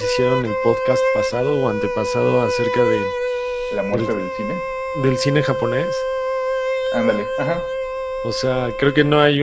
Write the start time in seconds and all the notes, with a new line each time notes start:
0.00 B4
0.45 C5
1.31 B4
3.98 C5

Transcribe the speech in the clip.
hicieron el podcast pasado o antepasado acerca de, La muerte del cine. del cine japonés. Ándale. Ajá. O sea, creo que no hay